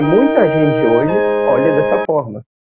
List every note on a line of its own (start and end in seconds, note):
0.00 2.05 D#4
0.00 1.06 D#4
0.00 1.05 A#4
0.00 1.03 G5
1.05 2.05 G#3
1.05 2.05 C5
1.05 2.05 G#5